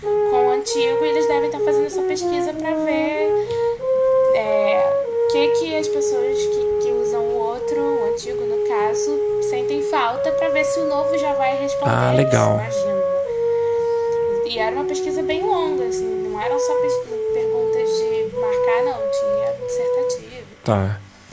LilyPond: \new Staff \with { instrumentName = "horn" } { \time 4/4 \tempo 4 = 95 gis'4 ais'4. gis'8 fis'8 f'8 | dis'4 gis'8 ais'8 c''4 cis''4 | ais'4 gis'2. | ais'4 gis'2. |
cis''2. dis''4 | cis''4 ais'2 fis'4~ | fis'2 b'4 a'4~ | a'4 b'4 cis''4 b'4 | }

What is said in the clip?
com o antigo, e eles devem estar tá fazendo essa pesquisa para ver é, o que, que as pessoas que, que usam o outro, o antigo no caso, sentem falta para ver se o novo já vai responder. Ah, legal. Isso, imagino, né? E era uma pesquisa bem longa, assim, não eram só perguntas de marcar, não, tinha dissertativo. Tá.